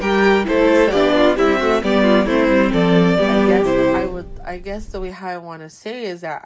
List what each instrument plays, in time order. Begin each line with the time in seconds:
0.00 cello G3, viola G4, violin A#4 G5
0.44 cello A3, viola E4, violin A4 C5
0.90 cello B3, viola D4, violin G4 D5
1.15 violin F4
1.36 viola G3, cello C4, violin E4 E5
1.59 viola A3, violin F#4
1.82 cello G3, viola B3, violin G4 D5
2.02 violin F4
2.25 cello A3, viola C4, violin E4 C5
2.48 cello G3
2.72 cello F3, violin A4 D5
3.17 cello G3, viola B3, violin G4
3.61 cello C3, viola E4, violin C5